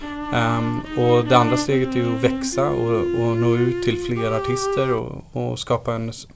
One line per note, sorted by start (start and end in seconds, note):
0.01 0.84 D4
0.84 1.25 D#4
1.25 1.67 D4
1.67 2.50 C4
2.52 4.15 F4
4.15 4.98 G4